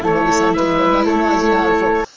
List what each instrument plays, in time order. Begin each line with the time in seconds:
0.00 bassoon A3, viola E4, flute A4, oboe C#5
0.53 bassoon G#3, flute B4, oboe E5
1.04 bassoon A3, flute A4, oboe C#5